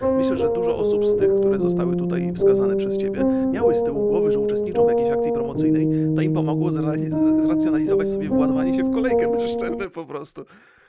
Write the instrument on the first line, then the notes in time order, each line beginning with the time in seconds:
tuba
0.01 C4
0.39 A#3
0.78 G#3
1.19 G3
1.58 F3
2.39 G3
3.17 C4
3.58 A#3
3.93 G#3
4.74 A#3
5.54 D#3
7.11 D#4
7.86 G3
8.29 C4
9.07 A#3